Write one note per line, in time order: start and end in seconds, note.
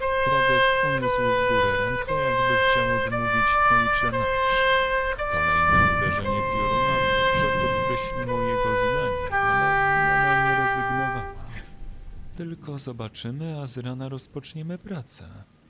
0.00 1.01 C5
1.01 2.04 B4
2.07 3.10 C5
3.10 4.11 D5
4.11 5.15 C5
5.17 6.21 D5
6.24 8.27 C5
8.27 9.30 B4
9.30 11.37 G4